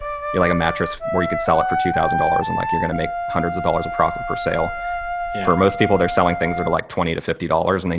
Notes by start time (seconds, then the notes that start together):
0.00 D5
0.99 E5
1.45 F#5
1.93 G5
2.41 A5
2.90 F5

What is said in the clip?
you're like a mattress where you could sell it for $2,000 and like you're going to make hundreds of dollars of profit per sale yeah. For most people, they're selling things that are like twenty to fifty dollars, and they